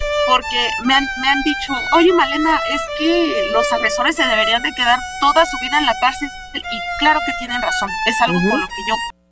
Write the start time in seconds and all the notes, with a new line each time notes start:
0.00 D5
0.42 A5
0.84 G5
1.66 F#5
2.08 E5
2.87 D5
4.16 E5
4.55 F#5
6.63 F5
7.48 F#5
7.87 A5
8.27 G#5
8.69 A#5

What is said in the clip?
Porque me han, me han dicho, oye Malena, es que los agresores se deberían de quedar toda su vida en la cárcel y claro que tienen razón, es algo con lo que yo